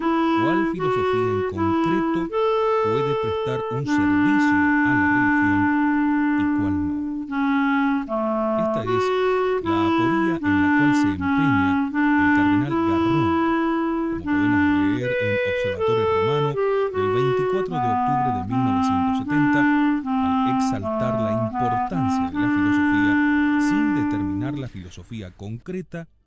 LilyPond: \new Staff \with { instrumentName = "clarinet" } { \time 4/4 \tempo 4 = 78 e'4 fis'4 e'4 a'4~ | a'4 d'2.~ | d'4. cis'4 a4 fis'8~ | fis'8 e'4 d'4 cis'4 d'8~ |
d'8 e'2 d'4 b'8~ | b'8 a'4 g'8 fis'4 b4 | c'4 d'4 c'4 a4 | b8 c'8 d'2. | }